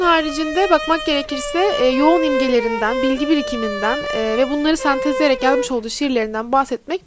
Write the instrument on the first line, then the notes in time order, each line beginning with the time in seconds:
violin
0.00 D#5
1.28 D5
1.90 C5
2.53 A#4
2.86 C5
3.15 D5
4.77 C5
5.38 B4